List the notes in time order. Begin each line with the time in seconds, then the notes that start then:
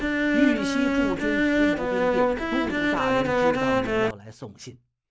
0.00 D4
0.56 C#4
1.19 D4
1.77 B3
2.39 E4
2.70 D4
2.97 C4
3.25 B3
3.54 C4
3.86 A3